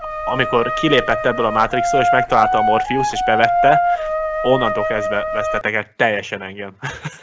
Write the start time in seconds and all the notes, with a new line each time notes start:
0.00 D#5
1.69 F5
2.28 F#5
2.84 G#5
3.13 F#5
3.40 F5
3.96 D#5